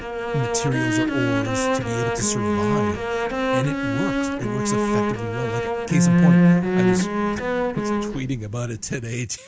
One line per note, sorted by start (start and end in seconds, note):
0.00 0.72 A#3
0.72 1.08 D#4
1.08 1.45 C#4
1.45 1.81 C4
1.81 2.18 A#3
2.21 2.95 G#3
2.95 3.30 A#3
3.30 3.64 C4
3.64 4.38 C#4
4.42 5.14 G#3
5.14 5.89 A#3
5.90 6.62 F3
6.62 6.99 F#3
7.01 7.38 G#3
7.39 7.74 B3
7.74 8.11 G#3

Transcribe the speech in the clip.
materials or ores to be able to survive. And it works. It works effectively well. Like case in point, I was I was tweeting about it today